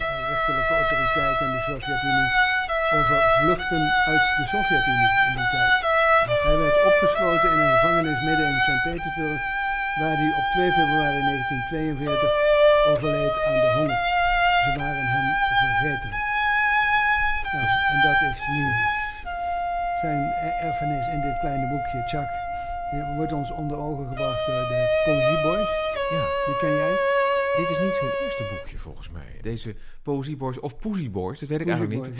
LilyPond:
\new Staff \with { instrumentName = "violin" } { \time 4/4 \tempo 4 = 67 e''2 fis''4 e''4 | fis''4 g''4 fis''8 e''8 d''4 | e''4 fis''4 g''2~ | g''4. d''4 dis''4 f''8~ |
f''8 g''4. gis''4. g''8~ | g''8 gis''4 f''2~ f''8~ | f''2. dis''4~ | dis''4 cis''2. | }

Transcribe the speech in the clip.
rechterlijke autoriteit en de Sovjet-Unie, over vluchten uit de Sovjet-Unie in die tijd. Ach. Hij werd opgesloten in een gevangenis midden in Sint-Petersburg, waar hij op 2 februari 1942 overleed aan de honger. Ze waren hem vergeten. Nou, Dus- en dat is nu zijn erfenis in dit kleine boekje, Chuck. Die wordt ons onder ogen gebracht door de Poëzieboys. Ja, Die ken jij? Dit is niet hun eerste boekje volgens mij. Deze Poëzieboys of Poezieboys, dat weet ik Poesie eigenlijk niet.